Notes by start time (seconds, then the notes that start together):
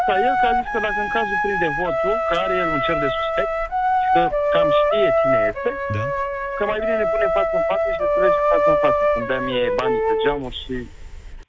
0.00 F#5
0.64 G#5
1.85 E5
3.69 F#5
4.31 D5
4.90 E5
5.54 C#5
6.77 E5
7.99 D5
9.20 C#5
9.50 B4
9.81 A4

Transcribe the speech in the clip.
ca el că a zis că dacă în cazul prinde hoțul, că are el un cer de suspect și că cam știe cine este, da. că mai bine ne punem față în față și ne înțelegem față în față. Să-mi dea mie banii pe geamuri și...